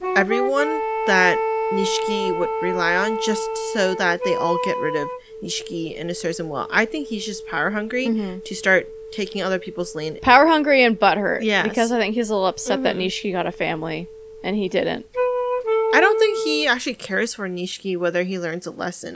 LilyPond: \new Staff \with { instrumentName = "saxophone" } { \time 4/4 \tempo 4 = 115 fis'8 g'8 a'2.~ | a'1 | b'2 a'2~ | a'1~ |
a'1~ | a'1~ | a'1~ | a'4 b'4 a'2 | }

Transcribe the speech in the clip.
everyone that Nishiki would rely on just so that they all get rid of Nishiki and it serves him well. I think he's just power hungry Mhm. to start taking other people's land. Power hungry and butthurt. Yeah. Because I think he's a little upset that Mhm. Nishiki got a family and he didn't. I don't think he actually cares for Nishiki whether he learns a lesson.